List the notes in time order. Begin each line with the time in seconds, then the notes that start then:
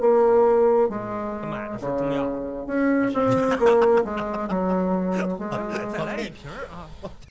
0.00 A#3
0.89 G#3
1.80 C#3
2.66 C#4
3.13 C4
3.59 A#3
4.04 G#3
4.49 F#3
5.38 G#3